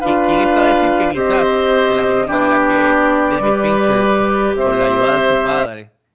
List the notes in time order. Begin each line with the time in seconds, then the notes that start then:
0.00 D4 F4 B4 F5
1.13 C4 G4 C5 D#5
2.26 B3 D4 G4 D5
3.39 G3 G4 B4
4.55 C4 C5 E5